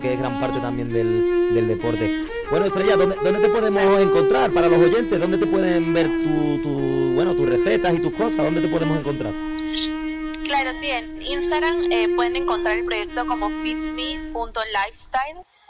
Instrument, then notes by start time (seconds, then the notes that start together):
viola
0.00 C#4
0.89 F4
1.79 D#4
2.28 A#4
2.45 G#4
2.68 G4
3.16 G#4
3.60 G4
4.49 F4
4.95 E4
6.79 F4
8.12 D#4
8.79 D4
9.03 D#4
11.27 F4
13.07 D#4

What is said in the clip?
Que es gran parte también del, del deporte. Bueno, Estrella, ¿dónde, ¿dónde te podemos encontrar para los oyentes? ¿Dónde te pueden ver tu, tu, bueno, tus recetas y tus cosas? ¿Dónde te podemos encontrar? Claro, sí, en Instagram eh, pueden encontrar el proyecto como fitsme.lifestyle.